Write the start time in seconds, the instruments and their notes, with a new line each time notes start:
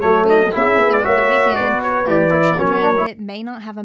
0.00 tuba F#3, trombone A3, horn A4, trumpet C#5
0.29 trumpet D#5
0.52 tuba C#4, trombone E4, horn G#4, trumpet E5
0.79 tuba B3
0.92 trumpet D5
1.03 tuba A#3, trombone F#4, horn C#5, trumpet E5
1.55 tuba B3, horn B4, trumpet D5
1.82 trumpet C#5
2.06 tuba E3, trombone G4, trumpet D5
2.30 trombone E4
2.57 tuba F#3, trombone C#4, horn A#4, trumpet C#5
2.81 trombone D4
2.97 trombone E4